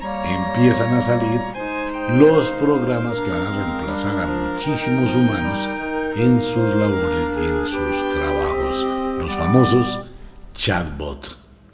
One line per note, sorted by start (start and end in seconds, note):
0.00 1.55 G3
0.00 1.56 A#3
0.00 1.53 C#5
0.00 1.53 A#5
1.53 3.06 G#3
1.53 3.10 D#4
1.53 3.07 C5
1.53 1.92 G#5
1.93 2.32 G5
2.32 4.61 F5
3.06 3.45 A#3
3.06 3.47 D4
3.06 6.54 A#4
3.47 3.84 G#3
3.47 3.85 C4
3.84 4.23 G3
3.84 4.62 D4
4.24 4.62 F3
4.61 5.01 D#3
4.61 6.94 D#4
4.61 6.15 G5
5.01 5.40 F3
5.42 5.77 G3
5.77 6.15 D#3
6.16 7.69 A#3
6.16 7.71 F5
6.54 6.92 C5
6.92 8.49 D4
6.92 7.30 A#4
7.34 7.71 G#4
7.71 8.49 B3
7.71 10.02 G4
7.71 8.47 G5
8.47 9.26 C4
8.47 9.25 C4
8.47 9.24 D#5
9.25 10.03 G3
9.25 10.02 B3
9.25 10.04 D5